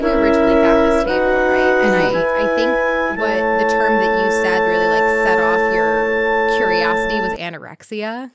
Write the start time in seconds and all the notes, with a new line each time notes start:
0.00 C#4 E4 A#4 E5
1.02 D#4 F#4 B4 F#5
2.11 E4 G#5
3.15 A3 C#5 A5